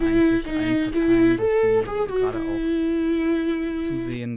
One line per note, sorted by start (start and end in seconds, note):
0.00 0.43 E4
0.45 0.91 D#4
0.93 1.38 E4
1.38 1.84 A4
1.86 2.08 G#4
2.08 2.31 F#4
2.33 4.16 E4